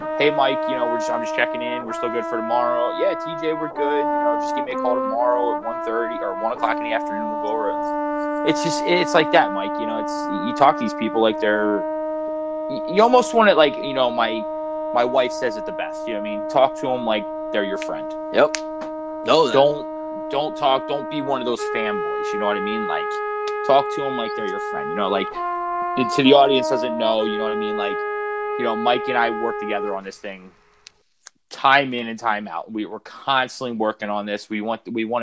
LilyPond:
\new Staff \with { instrumentName = "trombone" } { \time 4/4 \tempo 4 = 64 dis'2 e'2 | d'4 c'8 d'8 e'4 d'4~ | d'1 | dis'1~ |
dis'1~ | dis'2. gis'4~ | gis'2. f'4 | dis'4 gis'2. | }